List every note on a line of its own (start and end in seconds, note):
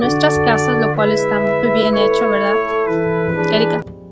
0.00 0.97 D3
0.00 0.97 F#4
0.00 0.95 A4
0.00 0.95 D5
0.95 1.92 G#3
0.95 3.34 E4
0.95 2.38 B4
0.95 1.92 E5
1.92 2.86 A3
1.92 2.86 C#5
2.41 3.34 A4
2.86 3.82 E3
2.86 3.82 B4
3.34 3.81 D4
3.34 3.82 G#4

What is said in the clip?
nuestras casas, lo cual está muy bien hecho, ¿verdad? Erika.